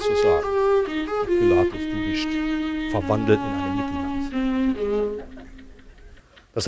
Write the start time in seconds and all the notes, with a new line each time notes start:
0.00 G#4
0.42 G4
0.87 D#4
1.07 G#4
1.27 F4
1.72 D#4
3.00 C#4
4.32 C4
4.75 G#3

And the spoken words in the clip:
zu sagen. Und Pilatus, du bist verwandelt in eine Mickey Maus. Das